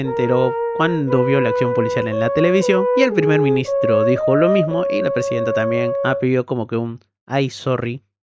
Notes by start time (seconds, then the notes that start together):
0.04 A#4
1.06 B4
2.10 C#5
2.60 B4
3.09 G#4
3.65 C#5
4.15 D#5
4.68 C#5